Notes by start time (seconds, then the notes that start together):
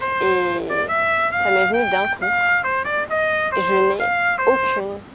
0.00 C5
0.68 D5
0.88 E5
1.31 F5
1.73 G5
2.20 F5
2.63 C5
2.84 D5
3.09 D#5
3.51 C5
3.99 F5
4.37 C5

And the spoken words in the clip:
et ça m'est venu d'un coup. Et je n'ai aucune